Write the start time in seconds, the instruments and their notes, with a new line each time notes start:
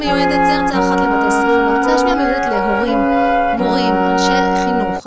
0.00 bassoon F3, clarinet C#4, oboe G#4, flute G#5
0.72 bassoon F#3, oboe A#4, flute F#5
1.07 bassoon G#3
1.44 bassoon A#3
1.81 bassoon B3
2.15 bassoon C#4, oboe G#4
2.51 oboe A#4
2.86 bassoon C#3, oboe B4, flute F5
3.57 bassoon F#3, oboe A#4, flute F#5